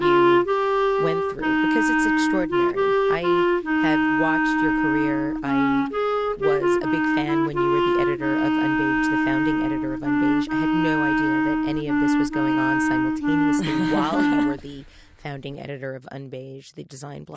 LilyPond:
\new Staff \with { instrumentName = "clarinet" } { \time 4/4 \tempo 4 = 132 f'4 g'2 dis'4~ | dis'4. f'8 g'4 f'4 | dis'1 | cis'4 gis'4 g'8 f'8 dis'4 |
e'8 f'4. dis'2~ | dis'2 d'4 dis'4~ | dis'2 d'4 dis'4~ | dis'4 d'4 dis'4 d'4 | }